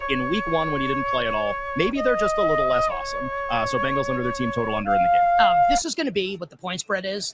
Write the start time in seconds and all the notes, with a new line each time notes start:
0.00 C#5
1.95 D#5
2.90 C#5
4.84 F5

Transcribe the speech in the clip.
In week one, when he didn't play at all, maybe they're just a little less awesome. Uh, so Bengals under their team total under in the game. Uh, this is going to be what the point spread is.